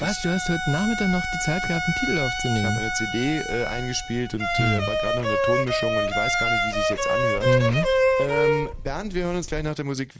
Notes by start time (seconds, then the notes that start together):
0.00 F#5
4.39 F5
4.78 D#5
5.23 C#5
5.67 D#5
6.10 F5
6.72 D#5
6.96 C#5
7.40 C5
7.60 C#5
7.73 D#5
7.83 C5
8.28 A#4